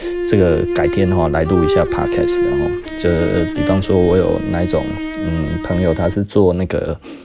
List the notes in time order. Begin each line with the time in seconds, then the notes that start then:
0.02 F4
1.45 G4
1.86 F4
2.85 D#4
3.55 D4
3.82 D#4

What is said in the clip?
这个改天的话来录一下 podcast 然后就 比方说我有哪种嗯朋友他是做那个